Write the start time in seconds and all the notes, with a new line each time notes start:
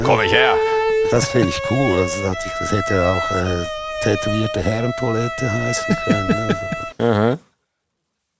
0.02 A4
1.14 C#5
2.32 E5
3.44 D#5
4.63 E5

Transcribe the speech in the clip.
Komm ich her. Das finde ich cool. Also, das, hatte ich, das hätte auch äh, tätowierte Herrentoilette heißen können. ne? Also,